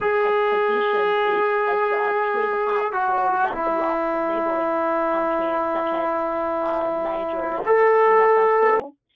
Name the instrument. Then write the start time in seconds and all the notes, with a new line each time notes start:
trombone
0.00 G#4
2.92 F#4
3.51 E4
7.66 A4